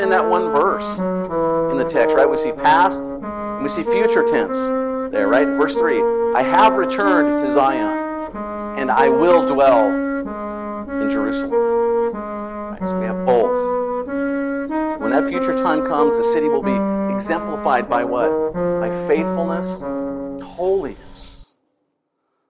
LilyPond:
\new Staff \with { instrumentName = "bassoon" } { \time 4/4 \tempo 4 = 94 a4 gis8 fis8 e4 dis4 | cis4 gis4 ais4 c'4 | cis'4 ais4 c'4 d'4 | dis'4 gis4 ais8 c'8 cis'4 |
gis4 cis'4 ais4 gis4 | fis4 b4 cis'4 dis'8 cis'8 | c'4 ais4 g4 gis4 | cis8 dis8 f4 fis4 cis4 | }